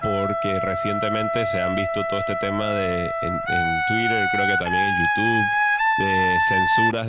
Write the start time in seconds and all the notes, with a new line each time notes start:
0.00 E5
3.46 F#5
4.64 G#5
5.78 A5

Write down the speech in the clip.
porque recientemente se han visto todo este tema de en, Twitter, creo que también en YouTube, de censuras